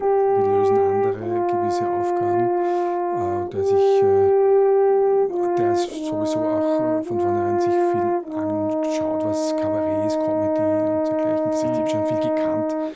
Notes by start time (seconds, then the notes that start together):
0.00 G4
1.20 F4
3.53 G4
5.29 F4
5.91 D#4
7.05 F4
8.22 D#4